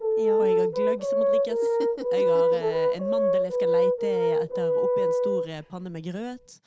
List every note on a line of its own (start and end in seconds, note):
0.00 0.73 A4
0.73 0.98 B4
1.00 1.48 C#5
1.48 1.98 A#4
2.00 2.61 B4
2.61 2.71 A4
2.71 2.96 B4
2.98 3.48 C#5
3.49 3.98 B4
3.98 4.48 A#4
4.50 5.51 B4